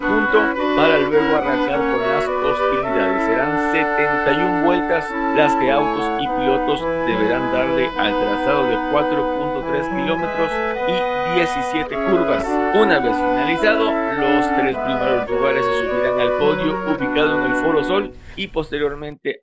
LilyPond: <<
  \new Staff \with { instrumentName = "flute" } { \time 4/4 \tempo 4 = 106 b'2 fis''4. e''8 | d''4 e''4 fis''2~ | fis''4 a''4 gis''8 fis''4. | gis''2 fis''2~ |
fis''4 gis''2 fis''4~ | fis''4 e''4 fis''2 | e''4 fis''4 e''8 d''8 cis''4 | d''4 cis''4 b'2 | }
  \new Staff \with { instrumentName = "oboe" } { \time 4/4 fis'4 b'4 ais'8 b'8 cis''4 | b'4 a'2.~ | a'2 cis''4 b'4~ | b'1~ |
b'2 e''4 dis''4~ | dis''4 cis''8 b'8 a'4 b'4~ | b'8 a'4. b'4 cis''4~ | cis''8 b'4 ais'8 fis'2 | }
  \new Staff \with { instrumentName = "clarinet" } { \time 4/4 d'8 e'8 fis'4 e'8 d'8 cis'8 fis'8~ | fis'8 g'8 fis'8 e'8 d'2~ | d'4 e'2 dis'4 | e'2 dis'2~ |
dis'4 e'4 b'2~ | b'4 gis'4 fis'8 e'8 d'4 | e'4 d'8 cis'8 b4 fis'4~ | fis'4.~ fis'16 e'16 d'2 | }
  \new Staff \with { instrumentName = "bassoon" } { \time 4/4 b8 cis'8 d'4 cis'8 b8 ais4 | b4 cis'4 d'2~ | d'4 cis'4 a4 b4 | e8 fis8 gis8 e8 b2~ |
b4 e8 fis8 gis8 a8 b4~ | b4 cis'4 d'8 cis'8 b4 | cis'4 d'4 gis4 ais4 | b4 fis4 b,2 | }
>>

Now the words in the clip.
punto para luego arrancar con las hostilidades. Serán 71 vueltas las que autos y pilotos deberán darle al trazado de 4.3 kilómetros y 17 curvas. Una vez finalizado, los tres primeros lugares se subirán al podio ubicado en el Foro Sol y posteriormente